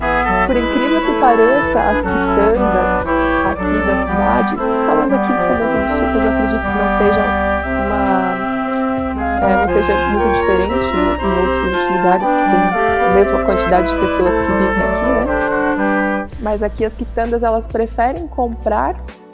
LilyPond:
<<
  \new Staff \with { instrumentName = "flute" } { \time 4/4 \tempo 4 = 118 e''4 b'4 cis''4 b'4 | a'4 b'4 cis''4 d''4~ | d''4 c''4 d''4 e''4~ | e''4 d''2 e''4~ |
e''2 f''4 gis''4 | g''8 ais''2~ ais''8 a''4 | g''4 f''4 e''4. d''8 | c''4 d''4 c''4 b'4 | }
  \new Staff \with { instrumentName = "oboe" } { \time 4/4 gis'8 a'8 b'4. a'4 gis'8 | fis'8 e'8 d'4 g'4 a'4 | g'4 e'4 g'2~ | g'1~ |
g'2 gis'8 ais'8 c''4 | cis''4 e''4 c''2 | d''2~ d''8 c''8 b'4 | a'2 g'8 fis'8 g'4 | }
  \new Staff \with { instrumentName = "clarinet" } { \time 4/4 b4 e'2~ e'8. d'16 | cis'4 b4 e'4 d'8 c'8 | b4 c'4 b4 c'4~ | c'4 b2 c'4~ |
c'2. f'4~ | f'4 g'8 f'8 g'4 f'4 | d'4 g'4. a'8 e'4~ | e'4 a4 d'2 | }
  \new Staff \with { instrumentName = "bassoon" } { \time 4/4 e8 fis8 gis4 a4 e4 | fis4 g8 fis8 e4 fis4 | g4 a4 g8 f8 e8 d8 | c4 g2 c4~ |
c4 c'4 gis8 g8 f4 | ais4 c'8 d'8 e'8 c'8 f'4 | b8 g8 a8 b8 c'4 gis4 | a8 g8 fis8 e8 d4 g4 | }
>>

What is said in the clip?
Por incrível que pareça, as quitandas aqui da cidade, falando aqui de São Bento do Sul, mas eu acredito que não seja uma é, não seja muito diferente em, em, outros lugares que tem a mesma quantidade de pessoas que vivem aqui, né? Mas aqui as quitandas elas preferem comprar